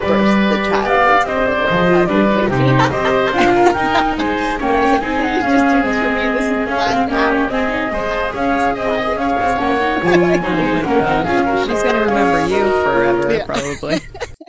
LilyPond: <<
  \new Staff \with { instrumentName = "flute" } { \time 4/4 \tempo 4 = 144 d''2 f''4 dis''8 d''8 | dis''4 d''4 c''4 dis''4 | f''4 g''4 gis''4 g''4 | gis''8 fis''8 f''4 dis''2 |
f''4 dis''8 cis''8 dis''2 | f''4 dis''4 f''4 fis''4 | gis''2 fis''4 f''4 | dis''4 f''4 dis''4 cis''4 | }
  \new Staff \with { instrumentName = "oboe" } { \time 4/4 b'2 d''4 c''4~ | c''4 b'4 g'4 c''4~ | c''8 ais'4. c''4 cis''4 | gis'1~ |
gis'4 g'4 gis'4 c''4 | cis''4 dis''4 cis''2~ | cis''4 c''4 ais'4 gis'8 ais'8 | c''4 cis''4 ais'2 | }
  \new Staff \with { instrumentName = "viola" } { \time 4/4 g'1 | gis'8 f'8 d'8 dis'16 f'16 dis'4 g'4 | f'4 dis'2 cis'4 | dis'4 cis'4 c'2 |
cis'8 c'8 cis'4 c'8 dis'8 gis'4~ | gis'2. cis'8 dis'8 | f'4 dis'4 cis'8 dis'8 f'8 fis'8 | gis'2 fis'4 f'4 | }
  \new Staff \with { instrumentName = "double bass" } { \time 4/4 g2 b4 c'4 | f4 g4 c4 c'4 | d'4 dis'4 gis4 ais4 | c'4 cis'4 gis2 |
cis'8 c'8 ais4 c'4 gis4 | cis'4 c'4 cis'8 c'8 ais4 | f4 fis8 gis8 ais8 c'8 cis'4 | gis4 cis'4 dis'4 ais4 | }
>>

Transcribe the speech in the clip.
burst the child into the little tub where you put your feet. but I said, please just do this for me. This is the last hour I'm going to have peace and quiet to myself. Like, Oh my gosh. She's going to remember you forever, Yeah. probably.